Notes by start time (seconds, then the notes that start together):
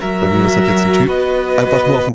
0.00 F#3 F#4 A#4 E5
1.07 B3 B4 D#5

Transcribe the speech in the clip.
bei mir war es halt jetzt ein Typ, einfach nur auf den